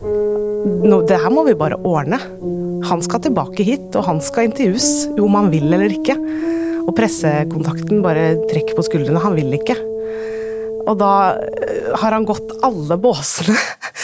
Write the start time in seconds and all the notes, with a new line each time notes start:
0.01 G#3
0.79 A3
1.60 F#3
2.41 F3
3.23 F#3
3.98 C#4
4.79 D4
5.60 D#4
6.40 E4
7.18 E3
7.97 A3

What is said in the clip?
No, det her må vi bare ordne. Han skal tilbake hit, og han skal intervjues, om han vil eller ikke. Og pressekontakten bare trekker på skuldrene. Han vil ikke. Og da eh, har han gått alle båsene